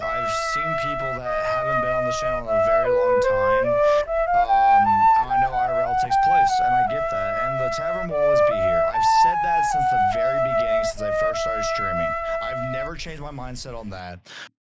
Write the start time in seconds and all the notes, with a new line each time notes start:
0.00 E5
1.21 D#5
2.46 E5
2.83 B4
3.23 C5
3.64 D5
4.06 E5
4.26 F5
4.47 G5
4.84 A5
5.29 G5
5.50 F#5
5.67 E5
5.86 F#5
6.09 G5
6.48 F#5
6.87 E5
8.10 D5
8.50 E5
8.92 A5
9.32 G#5
9.71 F#5
10.12 E5
10.97 D#5
11.32 E5